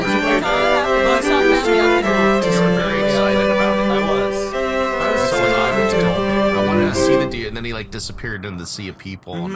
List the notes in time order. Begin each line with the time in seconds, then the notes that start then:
0.00 G3 D4 B4 G5
0.21 A3 C#5
0.42 B3 G4 D5 F5
0.82 C4 C5 E5
1.21 B3 D4 G4 G5
1.40 E4
1.62 A3 F4 A4 F5
1.82 B4
2.01 G3 G4 C5 E5
2.41 F3 A4 D5
2.82 G3 G4 B4
4.52 C4 C5 E5
4.91 B3
5.30 A3 F4 F5
5.54 G4
5.71 G3 A4 E5
5.91 F3 D5
6.13 G3 G4
6.51 G2 B4
6.71 F4
6.92 C3 E4 G4 C5